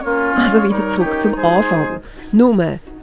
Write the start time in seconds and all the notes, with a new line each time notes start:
0.00 A#3 C#4 F4 C#5
0.34 G#3
0.67 G3 D#4 A#4
0.99 D#3 G4
1.35 G#3 G#4 C5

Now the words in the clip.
Also wieder zurück zum Anfang. Nur